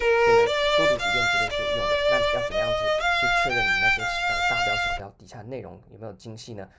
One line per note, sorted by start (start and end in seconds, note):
0.00 0.46 A#4
0.46 0.96 D5
0.99 1.49 F5
1.50 2.50 D5
2.50 3.00 D#5
3.00 3.49 F5
3.49 3.98 G5
3.98 4.98 F5